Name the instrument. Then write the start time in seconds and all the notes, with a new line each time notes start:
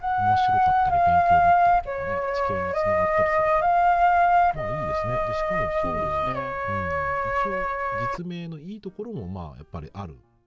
flute
0.00 F#5
0.90 F5
1.85 C#5
2.73 D#5
3.61 F5
4.55 D#5
6.34 C#5